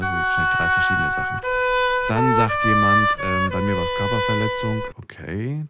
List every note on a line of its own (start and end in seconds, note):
0.00 1.41 F#4
1.42 2.13 B4
2.14 2.47 A4
2.47 3.17 D5
3.17 3.49 C#5
3.49 4.91 B4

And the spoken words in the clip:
Das sind wahrscheinlich drei verschiedene Sachen. Dann sagt jemand, ähm, bei mir war es Körperverletzung, okay.